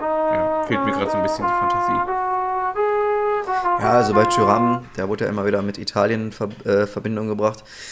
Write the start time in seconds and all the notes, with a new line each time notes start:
0.00 D#4
0.69 C#4
1.04 D#4
1.41 F4
2.07 F#4
2.75 G#4
3.46 F#4
3.63 F4
3.82 F#4
4.12 F4